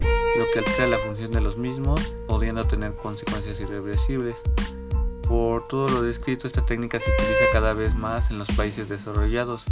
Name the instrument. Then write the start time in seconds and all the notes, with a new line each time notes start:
violin
0.02 A#4
0.59 C5
1.13 A#4
6.99 C5